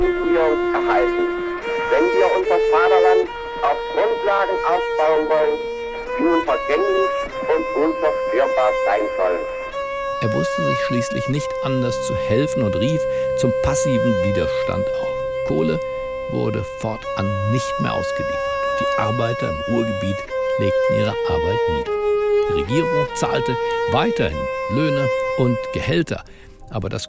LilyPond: \new Staff \with { instrumentName = "violin" } { \time 4/4 \tempo 4 = 74 f'2 ais'4 a'4 | ais'2.~ ais'8 b'8 | cis''4 c''2. | cis''2 c''2~ |
c''1~ | c''4 cis''2.~ | cis''4 c''4 ais'4 gis'4 | b'8 ais'4. c''2 | }